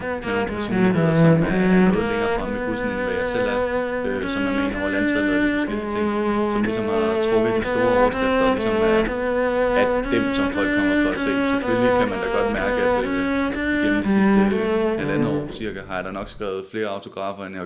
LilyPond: \new Staff \with { instrumentName = "cello" } { \time 4/4 \tempo 4 = 124 b8 ais8 gis8 fis8 e4 fis4 | ais4 b2.~ | b8. cis'4 d'2 gis16~ | gis4.~ gis16 a2 b16~ |
b8. c'4 a4 b4~ b16~ | b8. cis'4 d'4~ d'16 cis'4 | b4 ais4 b4 cis'4 | d'4 g4 a4 d4 | }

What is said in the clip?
med nogle personligheder, som er, er noget længere fremme i bussen, end hvad jeg selv er, øh, som er med ind over landsholdet og de forskellige ting, som ligesom har trukket de store overskrifter, og ligesom er, er dem, som folk kommer for at se. Selvfølgelig kan man da godt mærke, at øh, igennem det sidste halvandet år cirka, har jeg da nok skrevet flere autografer, end jeg